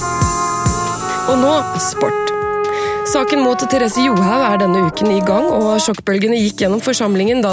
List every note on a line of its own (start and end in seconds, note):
0.00 0.99 F4
0.99 1.94 F#4
1.94 3.42 G#4
3.42 3.91 F#4
3.93 4.92 F4
4.92 5.91 D#4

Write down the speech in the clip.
Og nå sport. Saken mot Therese Johaug er denne uken i gang, og sjokkbølgene gikk gjennom forsamlingen da